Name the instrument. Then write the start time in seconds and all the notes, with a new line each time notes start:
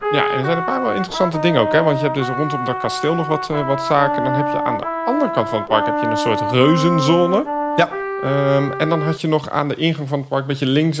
trombone
0.01 G#4
0.43 F#4
1.12 E4
1.33 D#4
2.19 F#4
3.53 E4
3.97 D4
4.82 E4
5.71 D4
6.57 C4
7.44 D4
7.90 G4